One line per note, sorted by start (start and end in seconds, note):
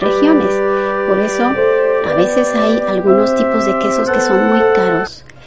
0.00 1.53 G3
0.00 4.07 G4
0.00 1.54 B4
0.00 3.02 D5
1.54 2.05 A3
1.54 2.03 C5
2.03 3.07 B3
2.03 3.05 D5
3.06 4.07 C4
3.06 5.07 C5
3.06 4.06 E5
4.06 4.57 B3
4.06 5.07 A4
4.06 5.07 F#5
4.57 5.07 A3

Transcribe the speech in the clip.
regiones. Por eso a veces hay algunos tipos de quesos que son muy caros,